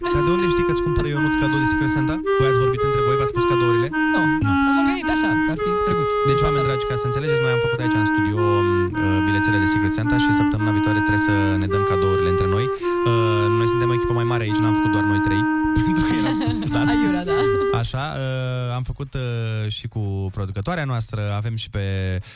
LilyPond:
\new Staff \with { instrumentName = "clarinet" } { \time 4/4 \tempo 4 = 108 f'2 dis'2 | g'4 gis'4 f'4 dis'4 | cis'4 dis'4 gis'2~ | gis'4 ais'4 dis'4 f'4 |
dis'2 d'4 dis'4~ | dis'4 g'2 f'4~ | f'2 dis'2~ | dis'2 d'4 g'4 | }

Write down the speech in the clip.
dar de unde știi că îți cumpără Ionuț cadou de Secret Santa? Voi ați vorbit între voi, v-ați spus cadourile? Nu. Nu. Dar m-am gândit așa, că ar fi drăguț. Deci, oameni dragi, ca să înțelegeți, noi am făcut aici în studio uh, bilețele de Secret Santa și săptămâna viitoare trebuie să ne dăm cadourile între noi. Uh, noi suntem o echipă mai mare aici, n-am făcut doar noi trei, pentru că era ciudat. Aiura, da. Așa, uh, am făcut uh, și cu producătoarea noastră, avem și pe